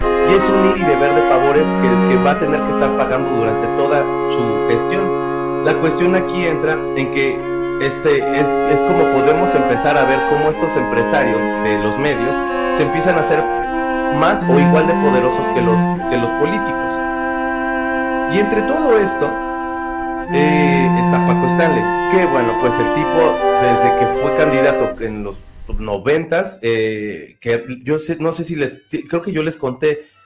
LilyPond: <<
  \new Staff \with { instrumentName = "flute" } { \time 4/4 \tempo 4 = 77 dis''4 f''4 dis''2 | cis''1~ | cis''2~ cis''8 f''4.~ | f''8 g''4 gis''2~ gis''8~ |
gis''8 g''2 a''4.~ | a''8 g''2.~ g''8~ | g''2 a''2~ | a''2 g''4 dis''4 | }
  \new Staff \with { instrumentName = "violin" } { \time 4/4 gis'8 fis'8 f'4 ais'4 gis'4~ | gis'1~ | gis'4. f'4 gis'4.~ | gis'8 ais'4 c''2 cis''8~ |
cis''4. c''2~ c''8~ | c''1~ | c''1~ | c''4 d''2 c''4 | }
  \new Staff \with { instrumentName = "saxophone" } { \time 4/4 f'8 dis'8 cis'2 c'4 | f'1~ | f'2~ f'8 cis'4.~ | cis'4. dis'2 f'8~ |
f'4. e'4 f'4.~ | f'8 e'2.~ e'8~ | e'2 f'2~ | f'2 g'2 | }
  \new Staff \with { instrumentName = "cello" } { \time 4/4 c'4 cis'4 fis4 gis4 | cis1~ | cis2.~ cis8 cis'8 | c'8 ais4 gis2 cis'8 |
c'8 ais4 c'4 f8 g8 a8 | f8 c'2.~ c'8~ | c'2 f2 | f'8 e'8 d'8 c'8 b4 c'4 | }
>>